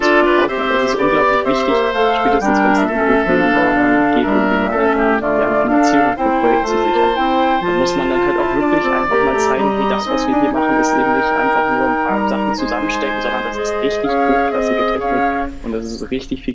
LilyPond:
<<
  \new Staff \with { instrumentName = "flute" } { \time 4/4 \tempo 4 = 124 d''4 e''4 d''4 e''4 | f''4 g''8. e''4~ e''16 f''4~ | f''8. e''2 d''4 f''16~ | f''8. g''4 a''4 g''4 a''16~ |
a''2~ a''8. ais''4~ ais''16~ | ais''8. gis''4 g''2~ g''16~ | g''4 ais''4 gis''2 | dis''4 f''4 dis''4 f''4 | }
  \new Staff \with { instrumentName = "oboe" } { \time 4/4 a'8 b'8 c''4 d''4 c''4~ | c''4 ais'4 a'2~ | a'8. ais'4 a'8 g'8 f'4 a'16~ | a'8. c''2.~ c''16~ |
c''4.~ c''16 d''2 dis''16~ | dis''4.~ dis''16 ais'2~ ais'16~ | ais'2 c''2~ | c''4 cis''4 dis''4 cis''4 | }
  \new Staff \with { instrumentName = "clarinet" } { \time 4/4 f'4 g'2. | a'4 d'4 cis'8. d'4~ d'16~ | d'4.~ d'16 cis'4 a4 d'16~ | d'8. e'4 f'4 e'4 f'16~ |
f'2~ f'8. g'4~ g'16~ | g'8. dis'2.~ dis'16~ | dis'1 | gis'1 | }
  \new Staff \with { instrumentName = "bassoon" } { \time 4/4 d'4 c'4 b4 c'8 ais8 | a4 g4 a8. f8 e8 d16~ | d8. g4 a4 d4 d'16~ | d'8. c'8 ais8 a8 ais8 c'4 f16~ |
f8. f'8 e'8 d'8 c'8 ais8 a8 g16~ | g8. c'8 d'8 dis'2~ dis'16~ | dis'4 g4 gis2~ | gis4 cis'4 c'4 cis'4 | }
>>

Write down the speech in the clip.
zu verkaufen. Aber das ist unglaublich wichtig, spätestens wenn es dann im Berufsleben daran geht, irgendwie mal ähm, ja, eine Finanzierung für ein Projekt zu sichern. Da muss man dann halt auch wirklich einfach mal zeigen, hey, das, was wir hier machen, ist eben nicht einfach nur ein paar Sachen zusammenstecken, sondern das ist richtig hochklassige Technik und das ist richtig viel